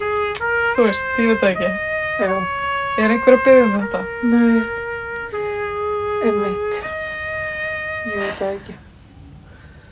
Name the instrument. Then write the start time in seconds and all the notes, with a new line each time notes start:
trumpet
0.00 G#4
0.40 A#4
0.74 C5
1.54 D#5
2.27 C#5
3.02 C5
3.80 A#4
5.32 G#4
6.81 D#5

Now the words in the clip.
þú veist, ég veit það ekki Já, er einhver að byggja um þetta? nei. Einmitt. Ég veit það ekki.